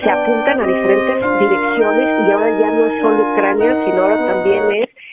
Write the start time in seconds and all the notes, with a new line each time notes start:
0.00 B3 D4 D5 G5
0.58 C4 G4 C5 D#5
1.21 D4 F4 F5
1.49 A#4
1.75 D#4 G5
2.37 G#5
2.99 D4 F4
3.57 D#4 F#5
4.18 B3 B4
4.43 A#3 C#5